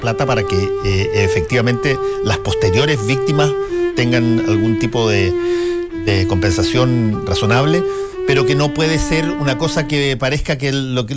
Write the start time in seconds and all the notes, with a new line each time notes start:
0.00 G4
0.99 A4
1.49 G4
2.47 A4
2.95 G4
3.69 F4
3.93 E4
4.91 F4
5.90 E4
7.12 G4
8.13 F#4
8.62 D4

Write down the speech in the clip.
plata para que eh, efectivamente las posteriores víctimas tengan algún tipo de, de compensación razonable. Pero que no puede ser una cosa que parezca que lo, que